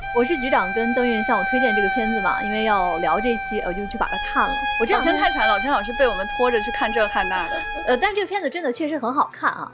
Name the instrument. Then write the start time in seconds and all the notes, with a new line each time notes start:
violin
0.00 G5
4.06 G#5
4.86 G5
5.70 G#5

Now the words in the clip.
我是局长跟邓韵向我推荐这个片子嘛，因为要聊这期，我就去把它看了。我这老两天太惨，老钱老师被我们拖着去看这看那的。呃，但是这个片子真的确实很好看啊！